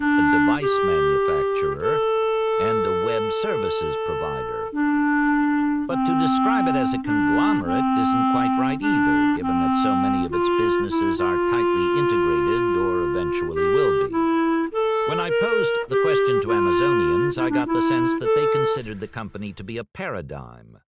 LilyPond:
\new Staff \with { instrumentName = "clarinet" } { \time 4/4 \tempo 4 = 102 d'4 g'2 a'4~ | a'1 | d'2 c'2 | d'4 c'2 d'4 |
c'4. f'4 e'8 f'4~ | f'2. g'4 | e'4 a'4 ais'4 g'4 | f'4. e'16 d'16 e'4 a'4 | }